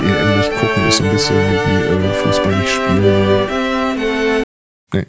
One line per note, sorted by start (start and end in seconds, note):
0.00 0.50 D4
0.00 0.76 A4
0.00 0.49 D5
0.00 0.50 F#5
0.50 0.99 A3
0.50 1.01 C#5
0.50 0.99 G5
0.77 1.01 E4
0.99 1.49 D3
0.99 2.50 D4
0.99 1.99 A4
0.99 1.97 F#5
1.51 2.00 D4
2.00 2.49 B3
2.00 3.96 G4
2.00 2.50 D5
2.50 2.99 C4
2.50 2.97 C4
2.50 2.99 E5
2.97 3.48 G3
2.97 3.46 B3
2.97 3.49 D5
3.48 4.44 C4
3.48 3.95 C4
3.48 3.96 E5
3.95 4.44 A3
3.95 4.44 A4
3.95 4.44 F#5